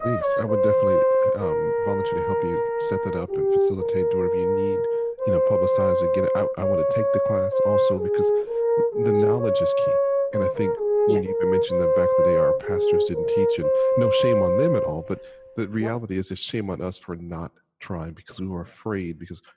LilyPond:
\new Staff \with { instrumentName = "horn" } { \time 4/4 \tempo 4 = 128 dis''8 cis''8 c''2 ais'4~ | ais'2. g'4 | ais'2. c''4~ | c''2 cis''2 |
c''4 gis'4 ais'4 gis'4 | cis''2 c''8 ais'8 gis'4 | ais'4 c''2 gis'4 | ais'4 c''2. | }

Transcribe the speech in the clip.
Please, I would definitely um, volunteer to help you set that up and facilitate, do whatever you need. You know, publicize it, get it. I, I want to take the class also because the knowledge is key, and I think when you even mentioned that back in the day our pastors didn't teach and no shame on them at all but the reality is it's shame on us for not trying because we were afraid because